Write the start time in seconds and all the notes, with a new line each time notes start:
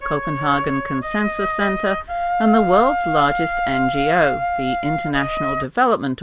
0.00 C#5
1.01 D#5
2.07 F5
5.12 D#5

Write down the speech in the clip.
Copenhagen Consensus Center, and the world's largest NGO, the International Development